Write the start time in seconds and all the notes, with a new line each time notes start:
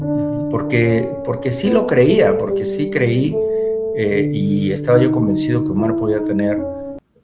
0.00 D4
0.81 C#4
1.64 B3
2.07 A3
2.45 G3
3.31 A3
4.11 D3
4.91 D#4
5.78 E4
6.15 D#4
6.56 C#4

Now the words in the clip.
porque, porque sí lo creía, porque sí creí eh, y estaba yo convencido que Omar podía tener,